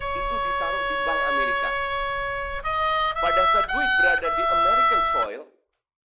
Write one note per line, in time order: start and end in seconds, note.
0.00 2.62 C#5
2.63 3.14 D#5
3.14 3.67 E5
3.68 4.20 F#5
4.23 5.26 E5